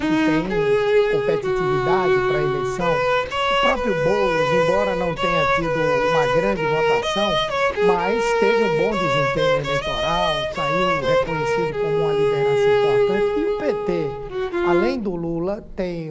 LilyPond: \new Staff \with { instrumentName = "violin" } { \time 4/4 \tempo 4 = 128 dis'4 gis'2 fis'4~ | fis'2 b'4 cis''4 | b'2. cis''4 | b'2 ais'4 dis''4 |
cis''8 gis'8 ais'2 cis''4 | c''8 cis''8 dis''4. cis''4 c''8 | ais'4 gis'2.~ | gis'2~ gis'8 fis'8 f'4 | }